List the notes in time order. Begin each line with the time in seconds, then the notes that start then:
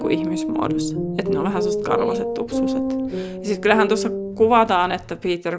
0.00 D#4
0.65 D#3
0.94 F3
1.24 G3
1.53 G#3
1.86 A#3
2.51 C4
3.10 F#3
3.72 G3